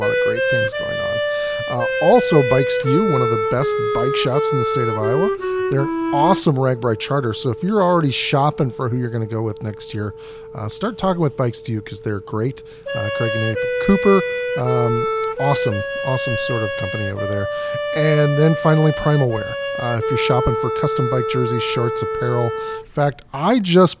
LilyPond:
\new Staff \with { instrumentName = "clarinet" } { \time 4/4 \tempo 4 = 84 b'8 c''8 d''4. c''8 b'4 | a'4 gis'4 a'4 g'8 fis'8 | e'4 a'2.~ | a'1~ |
a'2 cis''4 b'4~ | b'8 a'4 b'8 cis''2 | d''2. cis''4 | a'1 | }